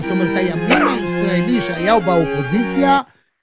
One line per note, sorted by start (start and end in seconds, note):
0.00 0.51 G3
0.00 0.51 E4
0.00 0.50 A#4
0.00 0.50 G5
0.51 0.76 F3
0.51 1.73 F4
0.51 0.75 G#4
0.51 1.51 G#5
0.75 1.01 G3
0.75 1.00 A#4
1.00 1.52 F3
1.00 1.49 C5
1.51 1.77 A#3
1.51 1.74 C#5
1.51 2.00 G5
1.73 2.01 C4
1.73 1.98 D#4
1.73 1.99 D#5
2.00 2.98 C#4
2.00 2.51 C#4
2.00 2.49 G#4
2.00 2.24 F5
2.24 2.73 G5
2.49 2.98 F#3
2.49 2.98 A#4
2.73 2.98 F5